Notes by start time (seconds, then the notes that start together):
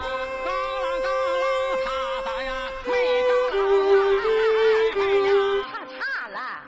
0.01 C5
2.84 B4
3.51 G4
4.22 A4
4.93 G4